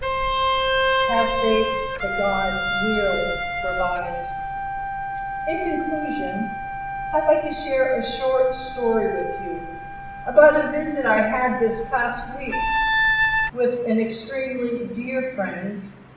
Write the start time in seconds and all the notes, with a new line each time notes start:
0.01 C5
2.00 F5
3.99 G5
12.51 A5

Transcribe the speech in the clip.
Have faith that God will provide. In conclusion, I'd like to share a short story with you about a visit I had this past week with an extremely dear friend